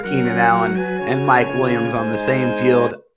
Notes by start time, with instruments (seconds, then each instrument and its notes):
0.00 cello F#3, horn C#4, clarinet A#4, trumpet F#5
0.51 horn F#4
0.75 clarinet B4, trumpet G#5
0.99 cello C#3, clarinet C#5
1.49 horn F4
1.94 cello G#3, horn D#4, clarinet C5